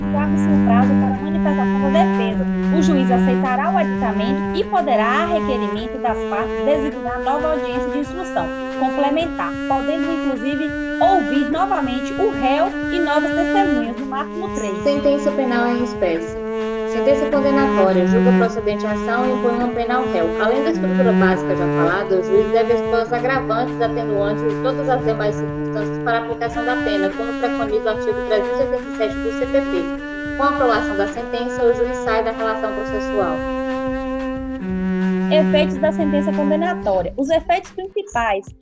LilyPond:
\new Staff \with { instrumentName = "cello" } { \time 4/4 \tempo 4 = 52 g,4 g4 fis4 g4 | gis4 a4 b4 c'4 | cis'4 d'4 cis'4 d'4 | gis2 a4 gis8 fis8 |
gis4 a4 fis8 d8 a4 | d2. d'8 cis'8 | b4 cis'4 d'4 b4 | c'2 fis4 g4 | }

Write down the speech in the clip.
abre-se o prazo para manifestação da defesa. O juiz aceitará o aditamento e poderá, a requerimento das partes, designar nova audiência de instrução complementar, podendo inclusive ouvir novamente o réu e novas testemunhas, no máximo três. Sentença penal em espécie. Sentença condenatória julga procedente a ação e impõe uma pena ao réu. Além da estrutura básica já falada, o juiz deve expor os agravantes, atenuantes e todas as demais circunstâncias para a aplicação da pena, como preconiza o artigo 387 do CPP. Com a aprovação da sentença, o juiz sai da relação processual. Efeitos da sentença condenatória. Os efeitos principais.